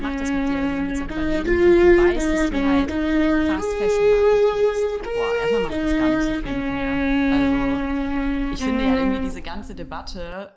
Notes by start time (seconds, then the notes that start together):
0.00 C#4
1.09 D#4
1.45 F4
2.15 D#4
2.52 C#4
2.88 D#4
3.57 G#4
5.04 A#4
5.69 D#4
6.45 C#4
8.59 C4